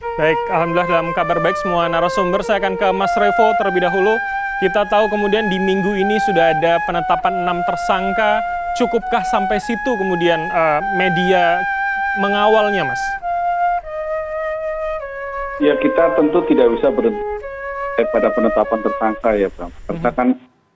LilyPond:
\new Staff \with { instrumentName = "flute" } { \time 4/4 \tempo 4 = 100 ais'4 c''4 d''4 c''4 | ais'4 f''4 g''2 | gis''2 g''4 gis''8 fis''8 | f''2. fis''4 |
gis''2 g''2~ | g''2 f''4 dis''4~ | dis''4 cis''4 c''4 ais'4 | gis'4 cis''4 dis''4 cis''4 | }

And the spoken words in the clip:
Baik, Alhamdulillah dalam kabar baik semua narasumber. Saya akan ke Mas Revo terlebih dahulu. Kita tahu kemudian di minggu ini sudah ada penetapan enam tersangka. Cukupkah sampai situ kemudian uh, media mengawalnya, Mas? Ya, kita tentu tidak bisa berhenti pada penetapan tersangka ya, Bram. Karena kan